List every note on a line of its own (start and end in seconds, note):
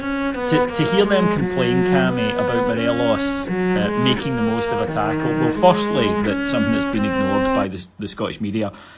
0.00 0.34 C#4
0.34 0.68 B3
0.68 1.03 A#3
1.03 1.38 G#3
1.40 2.07 F#3
2.07 2.76 B3
2.76 3.46 C#4
3.48 3.82 F#3
3.82 4.17 G#3
4.19 4.87 A#3
4.87 5.55 D#3
5.55 6.24 G#3
6.26 6.96 C#4
6.96 7.65 C4